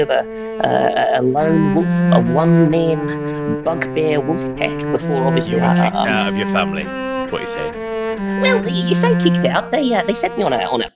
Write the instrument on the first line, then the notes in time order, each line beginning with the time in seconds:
cello
0.00 A3
1.39 G3
1.81 F3
2.26 E3
2.73 D3
3.64 C3
4.55 D3
5.00 E3
5.46 F3
5.90 G3
6.84 C4
7.28 A#3
7.73 A3
8.17 G3
8.64 F3
9.57 A#3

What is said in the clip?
of a uh, a lone wolf, a one man bugbear wolf pack before, obviously. You were I- kicked I- I'm- out of your family. That's what you're saying. Well, you say kicked out. They uh, they sent me on a on a